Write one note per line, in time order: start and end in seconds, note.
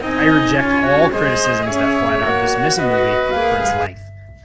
0.00 0.55 C4
0.00 0.56 D#4
0.00 0.57 D#5
0.00 1.11 G#5
0.55 1.10 C#4
0.55 0.82 F4
0.55 1.11 C#5
0.82 1.10 F#4
1.11 1.68 G#3
1.11 2.22 G#4
1.11 1.65 C5
1.11 1.66 D#5
1.65 2.22 C#4
1.65 2.76 C#5
1.65 2.22 E5
2.22 2.78 A#3
2.22 3.34 F#4
2.22 2.78 F#5
2.76 3.33 B3
2.76 3.87 B4
2.76 3.31 D#5
3.31 3.61 A#3
3.31 3.87 G#4
3.31 3.86 F5
3.62 3.87 G#3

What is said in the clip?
I reject all criticisms that flat out dismiss a movie for its length.